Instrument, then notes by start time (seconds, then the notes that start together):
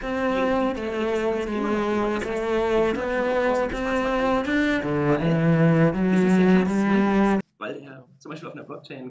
cello
0.02 C4
0.75 A3
1.47 G#3
2.24 A3
2.95 B3
3.72 C4
4.45 D4
4.82 D3
5.19 E3
5.93 F#3
6.66 G3